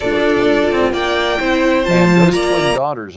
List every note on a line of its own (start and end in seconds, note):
0.00 0.71 D4
0.00 1.38 F4
0.00 0.91 A4
0.00 0.93 D5
0.71 0.93 C4
0.93 1.39 A#3
0.93 1.39 D5
0.93 1.84 G5
1.38 1.86 C4
1.38 1.83 E4
1.38 2.32 C5
1.83 2.33 F3
1.83 2.76 F4
1.83 2.31 A5
2.31 2.78 A#3
2.31 2.78 D5
2.31 2.78 A#5